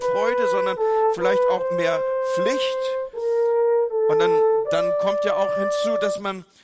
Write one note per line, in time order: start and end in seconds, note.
0.00 0.77 B4
0.77 1.16 A4
1.19 1.56 B4
1.56 3.12 C5
3.13 3.90 A#4
3.90 4.65 A4
4.65 6.21 D5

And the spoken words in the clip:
Freude, sondern vielleicht auch mehr Pflicht. Und dann, dann kommt ja auch hinzu, dass man